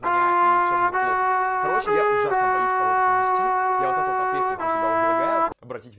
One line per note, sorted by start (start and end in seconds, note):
0.03 0.92 F4
0.92 1.85 F#4
1.86 2.30 G#4
2.30 4.59 F#4
4.59 5.51 E4